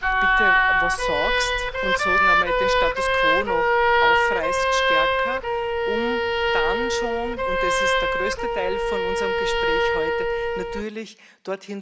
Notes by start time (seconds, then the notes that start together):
0.01 F#4
0.97 B4
1.73 C5
1.98 D5
2.45 B4
2.95 C5
3.46 A#4
4.42 C5
5.42 A#4
7.37 C5
8.37 A#4